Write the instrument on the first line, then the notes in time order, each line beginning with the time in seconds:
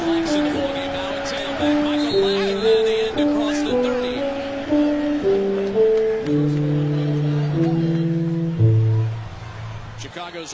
tuba
0.00 E4
0.27 D4
0.54 C#4
1.58 D4
2.11 G3
2.60 A3
3.15 D4
3.69 B3
4.15 C#4
4.68 D4
5.22 G3
5.73 A3
6.24 D3
7.53 E3
8.57 A2